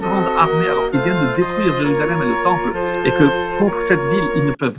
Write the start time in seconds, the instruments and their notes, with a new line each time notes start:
0.00 bassoon C4, cello F#4, flute A4, oboe D#5
0.42 bassoon A#3, flute A#4
0.91 bassoon A3, cello F4, flute C5, oboe F5
1.37 bassoon F3, oboe D#5
1.83 bassoon A#3, flute A#4, oboe C#5
2.72 bassoon F3, flute A4, oboe C5
3.65 bassoon A#3, flute A#4, oboe C#5